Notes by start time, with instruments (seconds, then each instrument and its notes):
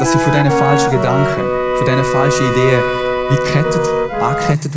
0.00 bassoon E4, clarinet E4, oboe B4, flute G#5
0.24 clarinet D#4
0.44 bassoon A#3, clarinet C#4, oboe C#5, flute F#5
0.90 bassoon F#3, clarinet F#4, oboe A#4, flute E5
1.35 bassoon B3, oboe B4, flute D#5
3.62 bassoon A#3
4.08 bassoon G#3, clarinet G#4, flute F5